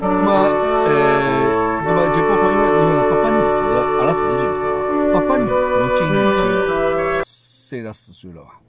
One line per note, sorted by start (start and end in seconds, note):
0.00 0.30 F#3
0.00 0.32 D4
0.00 5.45 A4
0.00 1.20 D5
0.30 0.60 D3
0.30 1.23 F#4
0.61 1.21 A3
1.20 1.83 A2
1.20 1.82 E4
1.20 1.81 C#5
1.82 4.86 D3
1.82 6.06 F#4
1.82 6.67 D5
4.87 5.47 D4
5.46 6.07 B3
5.46 6.96 B4
6.07 6.35 G3
6.07 7.23 G4
6.35 6.65 F#3
6.65 7.23 E3
6.65 7.23 E5
6.96 7.23 C#5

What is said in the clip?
那么呃，那么就包括因为因为八八年其实阿拉实事求是讲啊，八八年嗯侬今年已经三十四岁了伐？